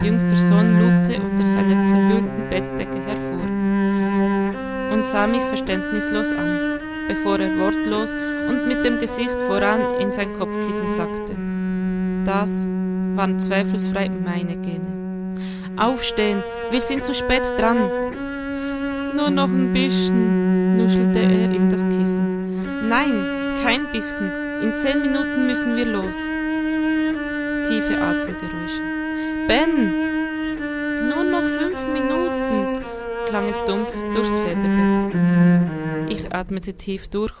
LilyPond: \new Staff \with { instrumentName = "cello" } { \time 4/4 \tempo 4 = 53 f4 g4 c4 g4 | c'4 d'4 dis'4 d'4 | b4 gis4 fis2~ | fis2 ais4 b4 |
cis'4 fis2. | cis'4 d'2 dis'4 | d'4 dis'2 d'4 | c'4 ais4 gis8 g8 f8 dis8 | }